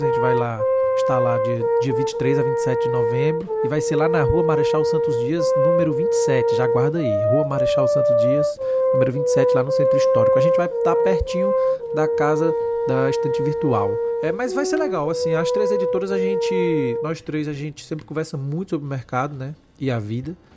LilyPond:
\new Staff \with { instrumentName = "horn" } { \time 4/4 \tempo 4 = 112 ais'4 c''2 ais'8 a'8 | ais'2~ ais'8 a'8 ais'4~ | ais'2 c''4 ais'4~ | ais'4 dis''4 d''2 |
c''4 b'4 c''2 | ais'4 c''4 ais'2~ | ais'2. fis'4 | b'2 ais'2 | }